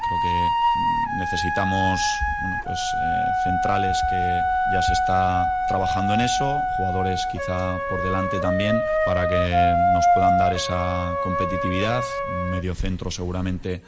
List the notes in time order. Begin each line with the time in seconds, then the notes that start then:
0.00 A#5
1.05 G#5
2.64 F#5
7.36 C#5
8.42 D#5
9.50 F5
10.54 C#5